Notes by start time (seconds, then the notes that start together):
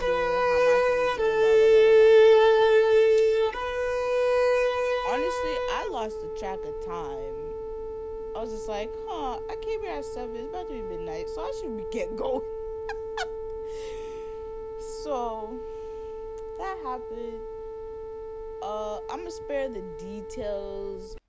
0.00 B4
1.17 A4
3.52 B4
5.87 A4